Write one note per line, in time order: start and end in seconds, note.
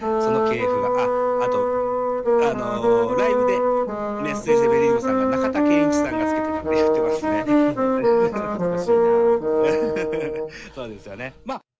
0.00 0.55 A3
0.58 2.23 B3
2.24 2.51 A#3
2.52 2.79 G#3
2.81 3.06 A#3
3.06 3.86 B3
3.86 4.41 G#3
4.46 5.01 A#3
5.01 5.53 C4
5.53 6.08 D4
6.09 6.63 D#4
6.63 7.18 D#3
7.22 7.45 D#4
7.45 7.73 D4
7.76 8.01 C4
8.01 8.29 A#3
8.31 8.57 G#3
8.57 8.85 F3
8.85 9.40 A#3
9.40 10.50 D#3